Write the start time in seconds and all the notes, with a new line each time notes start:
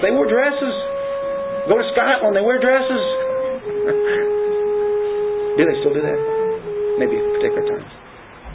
0.00 C#5
2.42 C5
3.62 G#4
5.99 A4
6.63 G#4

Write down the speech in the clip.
They wore dresses. Go to Scotland, they wear dresses do they still do that? Maybe at particular times.